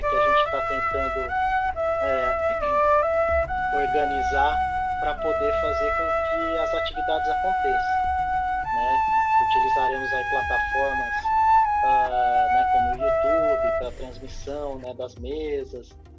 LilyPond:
\new Staff \with { instrumentName = "flute" } { \time 4/4 \tempo 4 = 139 d''4 e''2 fis''4 | e''2 d''4 e''4 | fis''1 | e''1 |
fis''1 | a''2. gis''4~ | gis''2 a''4 gis''4 | fis''2 e''2 | }